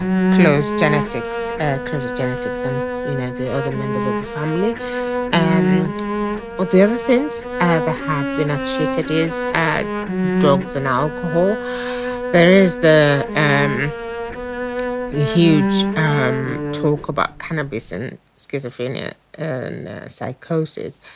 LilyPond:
\new Staff \with { instrumentName = "cello" } { \time 4/4 \tempo 4 = 113 fis4 gis4 ais4 b4~ | b2~ b8 ais8 gis4 | ais4 b4 fis4 gis4 | ais2 b4 cis'4 |
c'4 cis'8 b8 ais8 gis8 fis4 | b1~ | b8 ais8 gis4 ais4 b4~ | b8 a8 g4 a4 d4 | }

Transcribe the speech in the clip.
close genetics, uh, closer genetics than you know the other members of the family. Um, the other things that have been associated is uh, drugs and alcohol. There is the um, huge um, talk about cannabis and schizophrenia and uh, psychosis.